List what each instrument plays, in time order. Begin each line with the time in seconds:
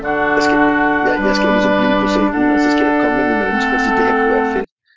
0.00 bassoon D3, clarinet D4, oboe F#4, flute F#5
1.14 bassoon G3, oboe B4, flute D5
2.31 bassoon D4, oboe A4, flute F#5
3.48 bassoon A3, clarinet C4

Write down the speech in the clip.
jeg skal, jeg, jeg skal jo ligesom blive på scenen, og så skal jeg komme med mine ønsker og sige, det her kunne være fedt.